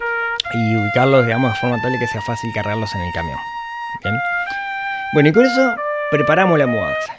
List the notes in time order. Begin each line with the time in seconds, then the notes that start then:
0.00 A#4
0.43 F5
1.30 G5
1.72 A5
2.16 A#5
4.03 F5
4.46 G5
5.33 F5
5.76 D5
6.63 D#5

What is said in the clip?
y ubicarlos, digamos, de forma tal que sea fácil cargarlos en el camión. Bien. Bueno, y con eso preparamos la mudanza.